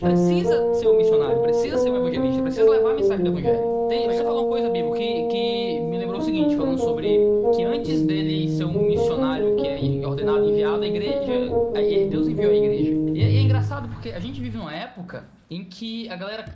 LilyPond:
\new Staff \with { instrumentName = "tuba" } { \time 4/4 \tempo 4 = 141 f4 ais4 a4 ais4 | b4 c'4 a4 g8 f8 | ais1~ | ais2~ ais8 dis'8 d'8 c'8 |
ais8 gis4 ais4 dis4.~ | dis8 gis8 ais8 c'8 gis8 cis'8 cis4 | gis2 cis'8 b8 ais8 gis8 | g8 dis8 gis4 dis4 gis,4 | }